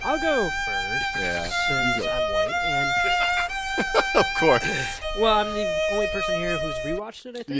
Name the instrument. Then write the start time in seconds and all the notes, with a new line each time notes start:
violin
0.00 G5
1.49 F5
2.02 D#5
2.48 F5
3.48 G5
5.01 D#5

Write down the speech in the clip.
I'll go first. Yeah, you Since go. I'm white. And, of course. well, I'm the only person here who's rewatched it, I think.